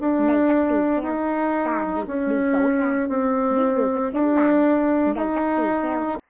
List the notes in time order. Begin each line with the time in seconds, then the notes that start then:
0.00 D4
1.02 D#4
2.06 C#4
3.08 C4
4.12 D4
5.15 D#4